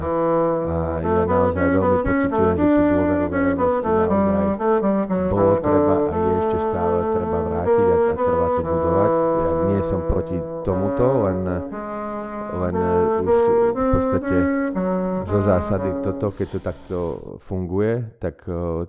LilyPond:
\new Staff \with { instrumentName = "bassoon" } { \time 4/4 \tempo 4 = 118 e2 a8 b8 cis'8 b8 | cis'8 a8 d'4. cis'8 b8 a8 | g4 a8 g8 fis8 e8 d4 | a2. ais4 |
b4 e2.~ | e4 cis2 gis4~ | gis4 a4 ais4 c'4 | cis'4 fis4 gis4 cis4 | }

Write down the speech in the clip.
A, ja naozaj veľmi pociťujem, že tú dôveru verejnosti naozaj bolo treba a je ešte stále treba vrátiť a, a treba to budovať. Ja nie som proti tomuto, len, len už v podstate zo zásady toto, keď to takto funguje, tak